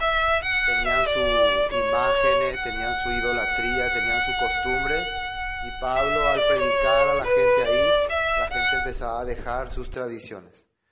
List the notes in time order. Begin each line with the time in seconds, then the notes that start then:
0.00 E5
0.42 F#5
0.84 E5
1.06 D5
1.70 C#5
2.53 F#5
5.95 E5
6.37 D5
6.58 C#5
7.24 B4
7.64 D5
8.09 E5
8.50 F#5